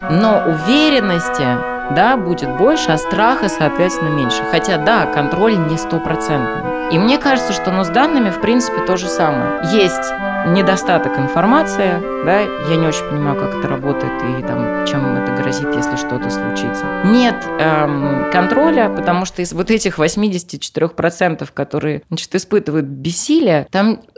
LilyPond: <<
  \new Staff \with { instrumentName = "flute" } { \time 4/4 \tempo 4 = 100 cis''4 dis''2 fis''8 fis'8 | fis''4 gis''2 fis''4~ | fis''4 e''8 fis''2~ fis''8 | e''2 c''4 d''4 |
e''4 d''4 g''2 | d''2. c''4 | d''4 b'4 a'4 b'4~ | b'4 cis''4 d''4 b'4 | }
  \new Staff \with { instrumentName = "oboe" } { \time 4/4 fis'1 | b'2 cis''2 | b'2 cis''4 b'8 a'8 | gis'4 b'4 a'4 g'4~ |
g'2. b'4 | c''2 b'4 g'4 | a'4 g'4 fis'4 g'4~ | g'2 a'4. g'8 | }
  \new Staff \with { instrumentName = "clarinet" } { \time 4/4 ais4 b2. | dis'16 fis'16 dis'8 e'2. | dis'4 e'2 dis'4 | b4 e'4. f'8 e'8 d'8 |
c'4 b8 c'8 d'4 g'4~ | g'4 a'4 g'8 f'8 e'4 | d'1~ | d'4 e'4 d'2 | }
  \new Staff \with { instrumentName = "bassoon" } { \time 4/4 fis4 b,4 b4 b,4~ | b,4 e'8 dis'8 cis'8 b8 a4~ | a4 gis4 a4 b4 | e4 gis4 a4 b4 |
c'4 g8 a8 b4 g4 | c'4 f4 g4 c4 | fis4 g4 d4 g4 | fis4 e4 fis8 d8 g4 | }
>>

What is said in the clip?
Но уверенности да, будет больше, а страха, соответственно, меньше. Хотя, да, контроль не стопроцентный. И мне кажется, что но с данными, в принципе, то же самое. Есть недостаток информации, да, я не очень понимаю, как это работает и там, чем это грозит, если что-то случится. Нет эм, контроля, потому что из вот этих 84%, которые значит, испытывают бессилие, там